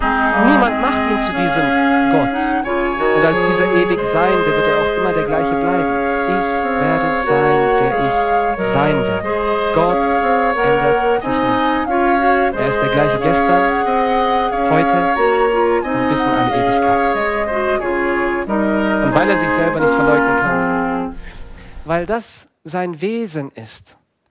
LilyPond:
<<
  \new Staff \with { instrumentName = "flute" } { \time 4/4 \tempo 4 = 91 gis'4 dis''4 f''4. fis''8 | gis''2 dis''2 | f''2. fis''4 | f''4 dis''2 f''4 |
fis''4 gis''4 f''4 dis''4 | f''8. fis''4~ fis''16 f''4 ais''4 | gis''8 fis''8 f''4 dis''4 cis''4 | dis''4 c''4 ais'4 gis'4 | }
  \new Staff \with { instrumentName = "oboe" } { \time 4/4 dis'4 gis'2. | cis''2 c''2 | cis''1~ | cis''2 c''4 cis''4~ |
cis''4 dis''4 cis''4 c''4 | cis''4 dis''4 cis''2 | dis''4. cis''4 c''8 gis'4 | ais'4 gis'4 f'2 | }
  \new Staff \with { instrumentName = "clarinet" } { \time 4/4 c'8 ais8 c'4 cis'4. dis'8 | f'8 fis'8 gis'2.~ | gis'2. fis'4 | gis'4 ais'4 gis'2 |
ais'4 dis'4 f'8 fis'8 gis'4~ | gis'2. fis'8 f'8 | dis'4 gis'4. fis'8 f'4 | dis'2 cis'4 c'4 | }
  \new Staff \with { instrumentName = "bassoon" } { \time 4/4 gis8 g8 gis4 cis'2 | cis8 dis8 f8 fis8 gis2 | cis'2 c'4 ais4 | gis4 fis4 gis4 cis'8 c'8 |
ais4 c'4 cis'4 gis4 | cis'4 c'4 cis'4 ais4 | c'4 cis'4 gis4 cis4 | g4 gis4 ais4 f4 | }
>>